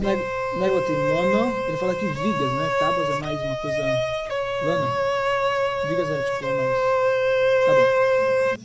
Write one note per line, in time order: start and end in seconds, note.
0.02 2.15 C5
2.15 3.22 C#5
3.23 4.29 D#5
4.29 6.42 C#5
6.42 8.56 C5